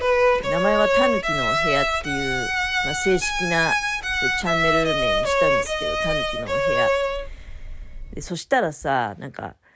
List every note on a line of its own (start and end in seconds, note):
0.00 0.40 B4
0.43 1.22 C#5
1.22 2.03 E5
2.04 3.21 F#5
3.21 4.01 G#5
4.02 4.43 F#5
4.46 4.84 E5
4.84 5.25 D#5
5.25 5.65 C#5
5.65 6.46 D#5
6.46 7.27 C#5